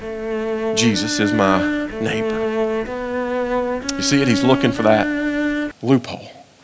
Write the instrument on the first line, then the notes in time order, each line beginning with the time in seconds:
cello
0.00 A3
0.93 D4
1.90 A3
2.86 B3
3.82 C#4
4.75 D4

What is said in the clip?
Jesus, is my neighbor? You see it? He's looking for that loophole.